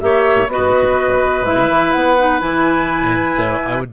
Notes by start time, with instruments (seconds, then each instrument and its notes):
0.00 bassoon A#3, clarinet G4, oboe C#5, flute E5
0.47 bassoon B3, clarinet F#4, oboe B4, flute D#5
1.44 bassoon G#3, clarinet E4, flute E5
1.69 bassoon E3
1.92 bassoon B3, flute F#5
2.17 clarinet D#4
2.39 bassoon E3, clarinet E4, flute G#5
3.35 bassoon E4